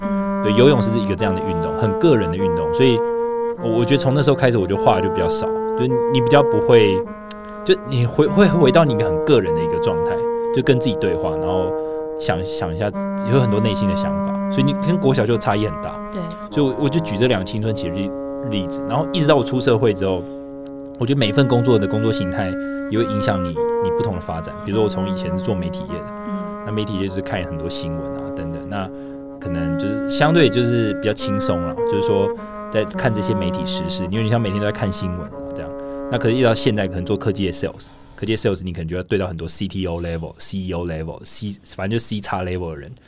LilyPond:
\new Staff \with { instrumentName = "bassoon" } { \time 4/4 \tempo 4 = 51 g4 a4 ais4 f4 | a4 ais4 gis4 g8 dis8 | ais4 dis2 g4~ | g4 gis4 gis,4 cis4~ |
cis2 cis'4. c'8 | ais8 gis8 fis4 gis4 cis4~ | cis4 cis'4. c'8 ais8 gis8 | fis4 gis4 cis2 | }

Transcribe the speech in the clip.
嗯对，游泳是一个这样的运动，很个人的运动，所以我我觉得从那时候开始，我就话就比较少，就是你比较不会，就你回会回到你一个很个人的一个状态，就跟自己对话，然后想想一下，有很多内心的想法，所以你跟国小就差异很大。对，所以我我就举这两个青春期的例例子，然后一直到我出社会之后，我觉得每一份工作的工作形态也会影响你你不同的发展。比如说我从以前是做媒体业的，嗯那媒体业就是看很多新闻啊等等，那可能就是相对就是比较轻松啦，就是说在看这些媒体时事，你有点像每天都在看新闻啊这样。那可是一直到现在，可能做科技的 sales，科技的 sales 你可能就要对到很多 CTO level、CEO level、C 反正就 C 叉 level 的人，